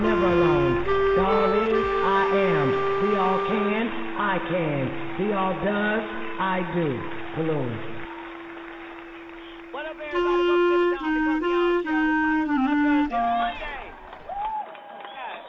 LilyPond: \new Staff \with { instrumentName = "clarinet" } { \time 4/4 \tempo 4 = 142 f'2 g'4 a'4 | g'1~ | g'4 e'2.~ | e'1~ |
e'1~ | e'1 | f'2 dis'4 f'4 | dis'4. d'16 c'16 d'4 ais4 | }